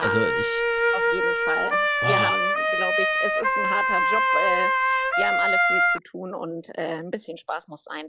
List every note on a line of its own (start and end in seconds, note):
0.01 1.70 A#4
1.70 2.55 D5
2.55 3.41 D#5
3.43 5.11 C5
5.11 5.97 F5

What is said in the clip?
Also ich, Auf jeden Fall. Oh. Wir haben, glaube ich, es ist ein harter Job. Äh, wir haben alle viel zu tun und äh, ein bisschen Spaß muss sein.